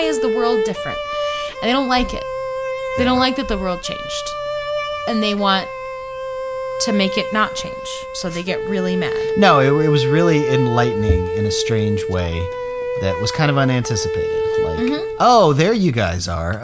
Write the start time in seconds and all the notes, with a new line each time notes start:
0.00 A4
0.74 D5
1.53 C5
3.83 D5
5.38 C5
8.45 A4
12.30 B4
13.80 A4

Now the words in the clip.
is the world different? And they don't like it. They don't like that the world changed, and they want to make it not change. So they get really mad. No, it, it was really enlightening in a strange way that was kind of unanticipated. Like, mm-hmm. oh, there you guys are.